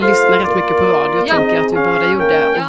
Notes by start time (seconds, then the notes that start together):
0.00 A3 F4 C5 F5
0.43 A#3 A#4 D5
1.27 C4 D#4 G#4 D#5
1.74 C#4 F5
2.17 A#3 A#4 G5